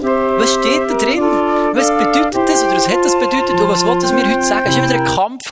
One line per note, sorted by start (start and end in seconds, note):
0.00 1.15 C4
0.00 1.15 G4
0.00 0.86 C5
0.00 1.16 E5
0.86 1.15 A#4
1.15 2.31 D4
1.15 1.73 F4
1.15 1.74 A4
1.15 1.73 D5
1.73 2.30 A4
1.73 2.32 D5
1.73 2.31 F5
2.30 2.89 E4
2.30 2.88 G4
2.30 4.90 C5
2.30 2.90 G5
2.89 3.47 F4
2.89 4.62 F4
2.89 4.02 A5
3.51 4.07 F3
4.02 4.65 C4
4.02 5.17 G5
4.62 5.17 C3
4.62 5.17 E4
4.90 5.17 A#4